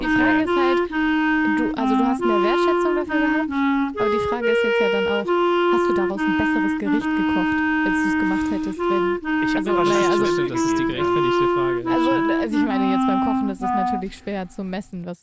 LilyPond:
\new Staff \with { instrumentName = "clarinet" } { \time 4/4 \tempo 4 = 137 dis'4 f'4 dis'2 | c'4 f'2 dis'4 | cis'4 gis'4 ais'2 | f'2 dis'4. d'8 |
dis'1 | f'4 dis'4 f'2 | e'4 f'2 e'4~ | e'8 d'8 c'2 b4 | }